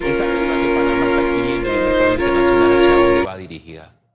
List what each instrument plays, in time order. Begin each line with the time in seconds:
0.00 cello A#3, viola C#4, violin F4 A#4
1.63 viola D#4, violin C5
2.17 cello C#4, viola F4, violin A#4 C#5